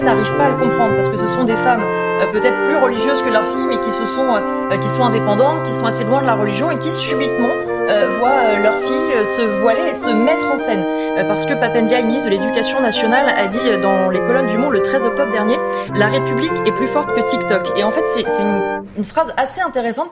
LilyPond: <<
  \new Staff \with { instrumentName = "trumpet" } { \time 4/4 \tempo 4 = 102 g'4 c''4 a'8 ais'8 c''4 | ais'4 a'4 g'2~ | g'1 | dis''4 d''8 dis''8 f''4 dis''4~ |
dis''4 f''4 g''2~ | g''4 gis''4 g''8 f''8 dis''4 | d''8 dis''16 f''16 d''2 c''4~ | c''4 f''4 d''4 g''4 | }
  \new Staff \with { instrumentName = "horn" } { \time 4/4 e'8 f'8 g'4 f'4 a'4 | g'4 f'2 e'8 d'8 | e'1 | f'2 g'2 |
c''4 ais'2.~ | ais'4 c''4 d''4 c''4~ | c''2 b'4 g'4 | a'8 ais'8 c''2 ais'4 | }
  \new Staff \with { instrumentName = "trombone" } { \time 4/4 c'2~ c'8 d'8 dis'4 | d'4 c'2.~ | c'1~ | c'4 ais8 c'8 d'4 c'4~ |
c'8 gis'8 f'4 dis'2~ | dis'2 d'4 g'4 | gis'4 g'8 f'16 e'16 f'4 e'4 | f'2. d'4 | }
  \new Staff \with { instrumentName = "tuba" } { \time 4/4 c8 d8 e8 c8 f2 | g4 a8 ais8 c'2 | c1 | a4 ais4 b4 c'4~ |
c'4 d'4 dis'4 dis4 | dis'8 d'8 c'4 b4 c'4 | f4 g2 c4 | f8 g8 a8 f8 ais8 a8 ais8 g8 | }
>>